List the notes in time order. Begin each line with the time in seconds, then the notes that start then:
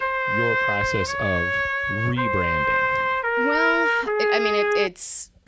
0.00 C5
1.06 C#5
2.16 C5
3.23 A#4
4.06 G#4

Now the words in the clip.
your process of rebranding? Well, it, I mean, it, it's